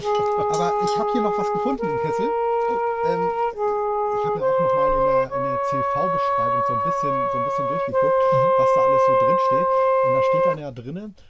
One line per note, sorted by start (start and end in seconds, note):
0.00 1.76 G#4
1.77 3.53 A#4
3.53 4.39 G#4
4.39 5.27 C5
5.28 7.91 C#5
7.91 10.56 C5